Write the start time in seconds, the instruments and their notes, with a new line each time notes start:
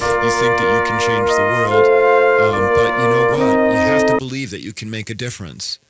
0.00 tuba A#3, trombone F4, horn A#4, trumpet D5
1.27 trumpet D#5
1.69 tuba A3, horn C5, trumpet F5
2.52 tuba A#3, horn A#4, trumpet D5
3.35 tuba C4, trombone D#4, trumpet D#5
3.83 horn A4